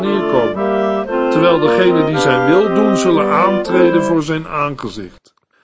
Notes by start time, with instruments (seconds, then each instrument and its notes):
0.00 bassoon D3, saxophone A3, clarinet F4 D5
0.53 bassoon G3, saxophone A#3, clarinet G4 E5
1.04 bassoon A3, saxophone C4, clarinet F4 C5
1.56 saxophone A#3, bassoon A#3, clarinet D5
1.84 saxophone C4, clarinet D#5
2.10 bassoon B3, saxophone D4, clarinet G4 F5
2.60 bassoon C4, saxophone C4, clarinet D#5
3.12 bassoon G3, saxophone B3, clarinet D5
3.40 clarinet F4
3.64 bassoon A3, saxophone C4, clarinet E4 C5
3.89 bassoon G3, saxophone E4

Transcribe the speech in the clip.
neerkomen terwijl degenen die zijn wil doen zullen aantreden voor zijn aangezicht.